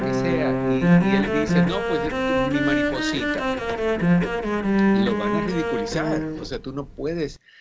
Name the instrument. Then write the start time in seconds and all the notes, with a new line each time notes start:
cello
0.00 C3
0.81 F3
1.01 G3
1.26 A3
1.48 F3
1.68 A#3
2.10 C4
2.51 D4
2.95 D#4
3.19 D4
3.38 C4
3.57 A#3
3.78 A3
4.01 F3
4.24 A#3
4.43 G#3
4.63 G3
5.08 G#3
5.48 A#3
5.93 D#3